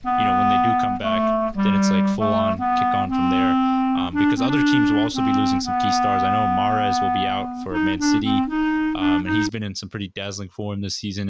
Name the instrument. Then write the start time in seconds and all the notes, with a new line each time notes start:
clarinet
0.03 B3
1.01 A3
1.54 G3
2.17 A3
2.57 B3
3.07 C4
4.12 D4
4.36 C4
4.47 D4
5.12 C4
5.63 B3
7.69 D#4
7.97 D4
8.21 C4
8.47 D#4
8.97 D4
9.23 D#4